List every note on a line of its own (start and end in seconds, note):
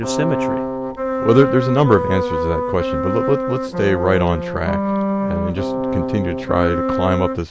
0.01 0.94 C3
0.96 1.83 C4
1.83 2.75 B3
2.77 3.69 C4
3.72 4.64 F3
4.64 5.54 G3
5.54 6.45 C3
6.45 7.37 C4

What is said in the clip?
of symmetry. Well, there, there's a number of answers to that question, but let, let, let's stay right on track and, and just continue to try to climb up this